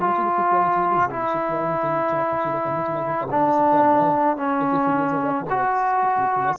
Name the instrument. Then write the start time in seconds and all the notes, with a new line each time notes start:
trombone
0.00 F4
1.10 E4
3.30 D4
4.36 C#4
5.49 F#4